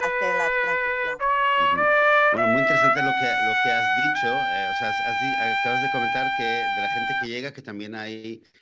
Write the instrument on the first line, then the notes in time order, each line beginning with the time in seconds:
trumpet
0.00 B4
1.19 C#5
1.76 D5
2.36 E5
2.96 F#5
4.14 G5